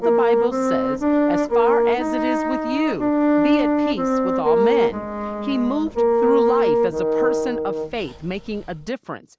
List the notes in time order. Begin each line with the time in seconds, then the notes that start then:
0.00 A#3
0.49 C4
0.99 D4
1.49 A#3
1.97 D#4
2.98 D4
3.96 C4
4.43 A#3
4.90 G#3
5.94 A#3
6.90 D#3